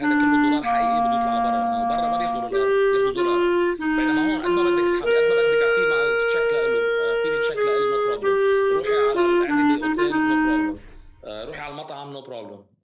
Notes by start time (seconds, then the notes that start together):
0.00 D4
0.62 A#3
2.51 G4
3.14 F4
3.78 D#4
4.42 F4
5.03 A#4
7.54 G#4
8.22 G4
8.83 G#4
9.14 F4
9.47 D4
9.79 D#4
9.96 F4
10.09 D#4